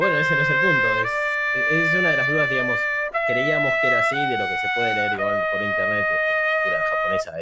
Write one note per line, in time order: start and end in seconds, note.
0.00 1.03 C5
1.03 3.10 D5
3.13 4.12 E5
4.12 5.16 F#5
5.17 7.24 D#5